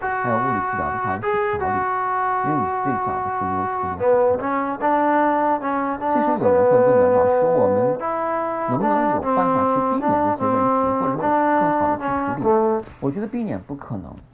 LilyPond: \new Staff \with { instrumentName = "trombone" } { \time 4/4 \tempo 4 = 150 fis'2. gis'4 | fis'1~ | fis'2 b4 cis'4 | d'2 cis'4 d'4 |
b1 | e'2 d'4 c'4~ | c'4 d'4 c'2 | d'2 cis'4 a4 | }